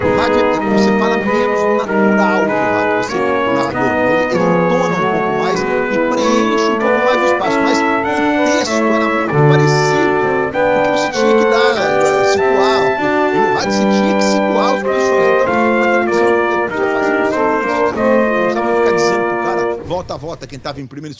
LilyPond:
<<
  \new Staff \with { instrumentName = "trumpet" } { \time 4/4 \tempo 4 = 97 gis'4 dis''2 ais'4 | b'4 cis''4 dis''4 cis''4~ | cis''4 b'4 cis''4 d''4 | e''4 fis''4 e''4 d''4~ |
d''4 g''4 fis''4 g''4 | a''2 g''2 | dis''4 f''4 d''4 ais'4 | c''4 dis''4 d''2 | }
  \new Staff \with { instrumentName = "saxophone" } { \time 4/4 dis'2 b'4 ais'4 | gis'4 fis'8 e'8 dis'4 gis'4 | fis'4. e'4. b'4 | a'4. b'8 cis''4 a'4~ |
a'4 b'4 c''4 d''4 | e''4 d''8 a'8 b'2 | c''2 ais'4 g'4 | a'8 ais'8 c''4 ais'2 | }
  \new Staff \with { instrumentName = "horn" } { \time 4/4 b4 ais4 gis4 dis'4~ | dis'4 cis'4 b2 | a4 b4. a4 f'8 | e'4 d'4 e'4 fis'4~ |
fis'4 d'4 a'4 g'4~ | g'4 fis'4 d'2 | g'4 f'2 dis'4~ | dis'8 d'8 c'8 f'2~ f'8 | }
  \new Staff \with { instrumentName = "double bass" } { \time 4/4 gis4 g4 gis4 g4 | gis4 ais4 b4 f4 | fis4 gis4 a4 b4 | cis'4 d'4 a4 d4 |
d'8 c'8 b4 a4 b4 | c'4 d'4 g2 | c'8 ais8 a4 ais4 dis'8 d'8 | c'8 ais8 a4 ais2 | }
>>